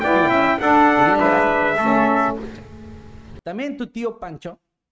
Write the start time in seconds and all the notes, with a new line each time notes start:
0.00 B3 E4 D5 G5
0.29 C#4 E5
0.58 D4 A4 F#5
1.19 G#3 B4 E5
1.77 A3 C#4 A4